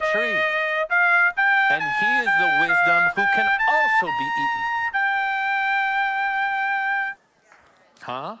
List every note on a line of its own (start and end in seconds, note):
0.00 0.89 D#5
0.89 1.34 F5
1.36 1.79 G5
1.79 2.24 G#5
2.25 2.67 G5
2.67 3.12 F5
3.16 3.58 G5
3.58 4.03 A5
4.06 4.92 A#5
4.92 7.16 G5